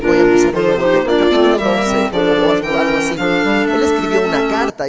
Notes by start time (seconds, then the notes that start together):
0.00 A#2 D4 F4 A#4
0.52 F3 F4 A4 C5
0.78 D#4 G4
1.04 A#3 D4 F4 D5
1.31 A3 C4
1.58 G3 A#3 A#4 E5
1.85 C4
2.11 F3 D4 A4 D5
2.62 E3 C#4 A#4 G5
3.16 F3 D4 A4 F5
3.44 G3
3.66 A3 E5
4.22 C#4
4.50 G4